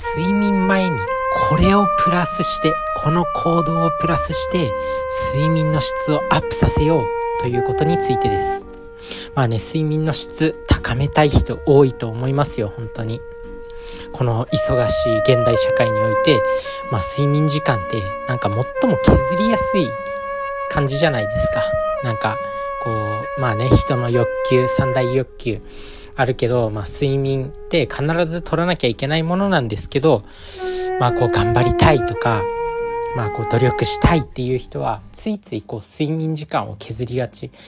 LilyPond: \new Staff \with { instrumentName = "flute" } { \time 4/4 \tempo 4 = 56 ais'4 c''8 d''8 dis''4 d''4 | c''2 ais'4 g'4 | ais'1~ | ais'4. dis''4 c''4 cis''8~ |
cis''4. c''4 cis''4 dis''8~ | dis''8 cis''2 c''4 gis'8~ | gis'1~ | gis'8 fis'8 f'4 ais'4 gis'4 | }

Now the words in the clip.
睡眠前にこれをプラスしてこの行動をプラスして睡眠の質をアップさせようということについてです。まあね睡眠の質高めたい人多いと思いますよ本当に。この忙しい現代社会において、まあ、睡眠時間ってなんか最も削りやすい感じじゃないですか。なんかこうまあね人の欲求三大欲求。あるけど、まあ、睡眠って必ず取らなきゃいけないものなんですけどまあこう頑張りたいとかまあこう努力したいっていう人はついついこう睡眠時間を削りがち。